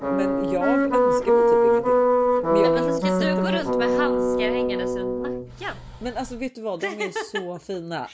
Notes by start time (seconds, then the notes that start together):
0.00 C#3
0.58 C#4
0.90 B3
1.25 A#3
1.82 B3
2.42 E3
3.01 F#3
3.63 B2